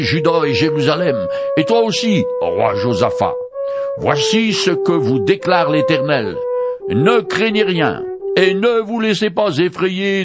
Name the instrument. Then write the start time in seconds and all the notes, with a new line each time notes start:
horn
0.00 A#4
0.93 C#5
1.90 B4
3.51 C#5
3.98 A4
4.46 G4
5.39 C5
6.10 B4
6.22 A4
6.32 B4
6.80 G4
7.23 F#4
7.49 G4
7.74 A4
7.95 F#4
8.20 G4